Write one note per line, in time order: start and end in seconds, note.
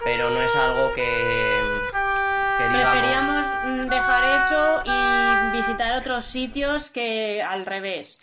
0.00 0.97 A#4
0.97 1.92 B4
1.92 3.86 G4
3.87 4.84 F#4
4.86 5.83 G4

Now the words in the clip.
pero no es algo que, que digamos... Preferíamos mm, dejar eso y visitar otros sitios que al revés.